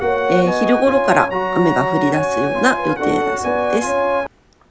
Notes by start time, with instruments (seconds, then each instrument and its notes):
0.00 tuba A#3, trombone F#4, horn C#5, trumpet F#5
0.43 tuba B3, horn D#5, trumpet G#5
0.86 tuba C#4, trombone F4, horn C#5
1.30 tuba F#3, trombone F#4, trumpet A#5
2.11 tuba C#4, trumpet G#5
2.54 trombone F4
2.77 horn B4
2.96 tuba D4, trombone F#4, horn A4, trumpet F#5
3.19 tuba C#4
3.42 tuba B3, horn D5, trumpet G#5
3.81 tuba C#4, trombone F4, horn C#5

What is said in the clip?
えー、昼頃から雨が降り出すような予定だそうです。